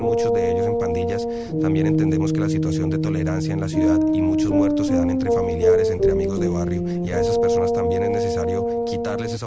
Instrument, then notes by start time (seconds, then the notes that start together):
tuba
0.00 A#3
1.49 D#3
3.73 D#4
4.50 D4
4.88 C4
5.25 A#3
5.59 A3
5.98 G3
6.36 F3
7.12 A#3